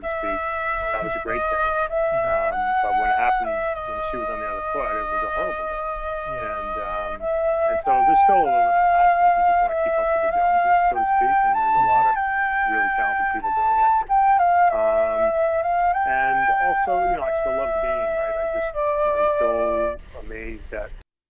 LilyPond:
\new Staff \with { instrumentName = "flute" } { \time 4/4 \tempo 4 = 96 e''2 dis''4 e''4 | fis''4. e''8 dis''2~ | dis''2.~ dis''8 e''8~ | e''8 g''4 f''2 e''8~ |
e''8 f''4 g''4 a''4 g''8~ | g''4. a''4 g''8 f''8 e''8~ | e''4 f''8 g''4. f''8 e''8~ | e''2 d''2 | }